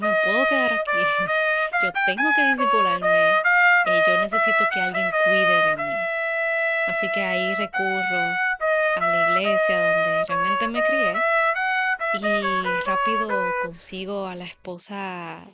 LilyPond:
\new Staff \with { instrumentName = "trumpet" } { \time 4/4 \tempo 4 = 140 dis''2 d''4 dis''4 | f''8 g''8 gis''4 cis''4 dis''4 | f''4 dis''4 e''4 fis''8 e''8 | dis''4. e''2~ e''8~ |
e''2 fis''2 | dis''4 e''4 dis''2 | cis''4 dis''4 e''4 fis''4 | e''8 dis''8 cis''8 b'8 cis''4 b'4 | }